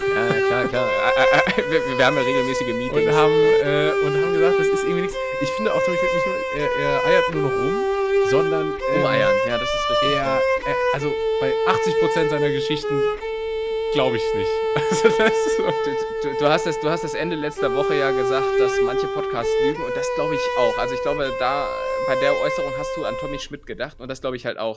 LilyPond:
\new Staff \with { instrumentName = "violin" } { \time 4/4 \tempo 4 = 82 g'4 c''4 b'2 | a'4 g'2 c''4~ | c''4 b'4 g'2 | c''4 d''4 c''8 b'8 a'4~ |
a'4. gis'8 a'2~ | a'1 | g'2~ g'8 a'8 b'4~ | b'4 c''2. | }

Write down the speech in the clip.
Ja, klar, klar. wir, wir, haben ja regelmäßige Meetings. Und haben, äh, und haben gesagt, das ist irgendwie nichts. Ich finde auch zum Beispiel nicht nur, er, er eiert nur noch rum, sondern. Ähm, Rumeiern, ja, das ist richtig. Er, er, also bei 80 Prozent seiner Geschichten glaube ich nicht. Also das du, du, du, hast das, du hast das Ende letzter Woche ja gesagt, dass manche Podcasts lügen und das glaube ich auch. Also ich glaube, da bei der Äußerung hast du an Tommy Schmidt gedacht und das glaube ich halt auch.